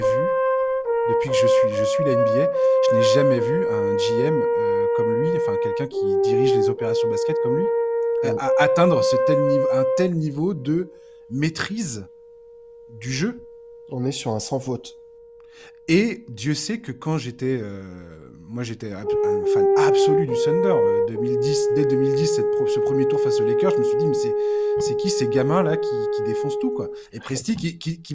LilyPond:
\new Staff \with { instrumentName = "horn" } { \time 4/4 \tempo 4 = 71 c''4 ais'8 c''8 cis''4 c''4 | ais'2. g'4 | ais'2 c''2 | ais'1~ |
ais'1~ | ais'2~ ais'8 gis'8 g'4 | ais'4 gis'2.~ | gis'1 | }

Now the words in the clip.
vue depuis que je suis, je suis la NBA, je n'ai jamais vu un GM euh, comme lui, enfin quelqu'un qui dirige les opérations basket comme lui, atteindre ce tel niveau, un tel niveau de maîtrise du jeu. On est sur un sans faute. Et Dieu sait que quand j'étais, euh, moi j'étais un fan absolu du Thunder. 2010, euh, dès 2010, cette ce premier tour face aux Lakers, je me suis dit mais c'est c'est qui ces gamins là qui, qui défoncent tout quoi? Et Presti qui, qui, qui